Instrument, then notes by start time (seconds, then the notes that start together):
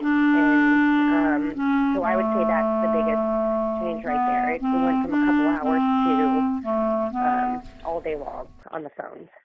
clarinet
0.00 D4
1.54 C#4
2.01 A3
4.04 B3
4.60 C4
5.07 D4
5.61 C4
6.62 A3
7.10 B3